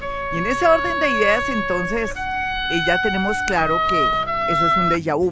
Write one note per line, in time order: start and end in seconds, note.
0.00 2.14 C#5
2.15 3.56 F#5
3.56 4.26 D#5
4.26 4.97 E5